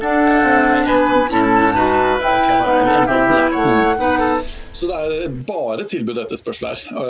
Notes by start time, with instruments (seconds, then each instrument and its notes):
0.00 clarinet D4, bassoon D4, oboe A4, flute F#5
0.42 bassoon C4
0.85 bassoon B3, oboe B4, flute G#5
1.28 bassoon C#4, clarinet E4, oboe A4, flute A5
1.74 bassoon D#4, clarinet F#4, oboe B4
2.18 bassoon E4, clarinet E4, flute G5
2.63 bassoon B3, clarinet D#4, flute F#5
2.85 oboe A4
3.06 bassoon C4, clarinet E4, oboe G4, flute E5
3.26 bassoon B3
3.51 bassoon A3, oboe C#5, flute F#5
3.97 bassoon B3, clarinet D#4, oboe B4
4.19 oboe A4